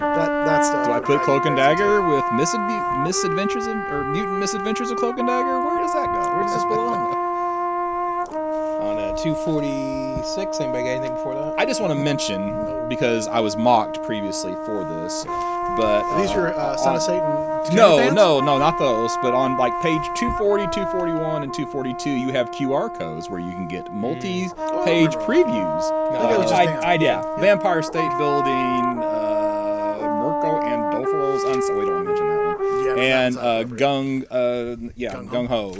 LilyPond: \new Staff \with { instrumentName = "trombone" } { \time 4/4 \tempo 4 = 58 d'4 f'2 g'4~ | g'4 f'2. | dis'1~ | dis'2~ dis'8. f'4 dis'16~ |
dis'4.~ dis'16 f'2 e'16~ | e'8. f'2. dis'16~ | dis'2. f'4 | dis'4 d'4 g'4 gis'8 g'8 | }